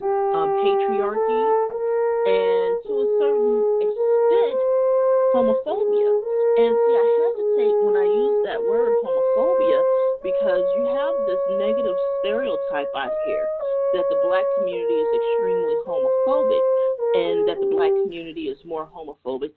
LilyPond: \new Staff \with { instrumentName = "horn" } { \time 4/4 \tempo 4 = 106 g'2 a'4 ais'4~ | ais'4 gis'2 ais'4 | c''2 gis'4 ais'4~ | ais'4 gis'2 ais'4 |
c''2 cis''2~ | cis''2. dis''4 | cis''2 ais'2 | c''2 ais'8 gis'8 g'4 | }